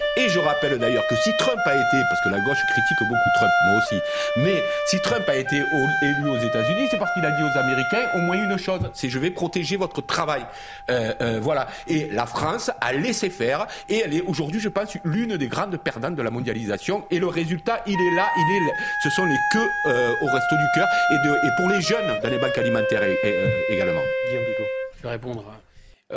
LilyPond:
\new Staff \with { instrumentName = "clarinet" } { \time 4/4 \tempo 4 = 77 d''4 dis''4 f''4 g''4 | f''4 d''2 g''4 | dis''4 f''2 g''4~ | g''1~ |
g''1~ | g''2. ais''4 | gis''2 f''2 | dis''8 cis''8 c''2. | }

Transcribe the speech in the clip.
Et je rappelle d'ailleurs que si Trump a été, parce que la gauche critique beaucoup Trump, moi aussi, mais si Trump a été élu aux États-Unis, c'est parce qu'il a dit aux Américains au moins une chose, c'est je vais protéger votre travail. Euh, euh, voilà. Et la France a laissé faire, et elle est aujourd'hui, je pense, l'une des grandes perdantes de la mondialisation. Et le résultat, il est là, il est, ce sont les queues euh, au resto du cœur, et, et pour les jeunes dans les banques alimentaires également. Guillaume Bigot. Je vais répondre.